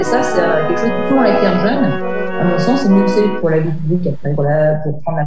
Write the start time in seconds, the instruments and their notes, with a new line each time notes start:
0.00 bassoon B3, saxophone D#4, trumpet F#4, clarinet D#5
0.28 bassoon A3, saxophone C#4
0.57 bassoon G#3, saxophone B3, trumpet G#4
0.87 bassoon F#3
1.12 bassoon E3, clarinet E5
1.71 bassoon F#3, trumpet F#4, clarinet C#5
1.99 saxophone A#3, clarinet B4
2.11 saxophone G#3
2.28 saxophone A#3, clarinet C#5
2.86 bassoon B2, saxophone D#4, clarinet B4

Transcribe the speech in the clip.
Et ça, c'est quelque chose que on l'acquiert jeune à mon sens, c'est mieux c'est pour la vie publique, pour, la, pour prendre la